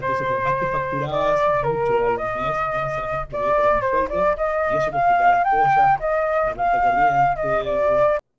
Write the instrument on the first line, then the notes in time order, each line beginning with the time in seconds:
flute
0.01 C5
1.10 D5
1.63 A#4
2.17 D#5
3.32 D5
3.81 C5
4.09 D5
4.36 D#5
4.91 F5
5.43 G5
5.99 D#5
6.56 F5
7.36 D#5
7.64 D5